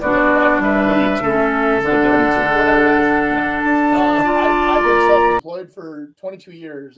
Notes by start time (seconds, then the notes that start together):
0.00 B3 D4 F#4 D5
0.59 G3 B4 E5
1.21 A3 C#4 A4
1.81 D3 D4 F#5
3.60 D4 A5
4.23 F4 D5
4.82 A#3 A#5